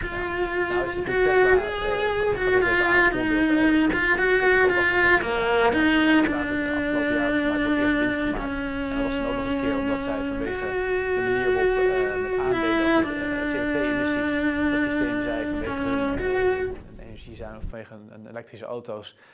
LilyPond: \new Staff \with { instrumentName = "cello" } { \time 4/4 \tempo 4 = 115 f'2 fis'4 gis'4~ | gis'8 fis'8 f'4 dis'4. f'8 | fis'4 f'4 ais4 dis'4 | d'1 |
cis'1 | fis'1 | e'4 d'2.~ | d'2 cis'4 fis'4 | }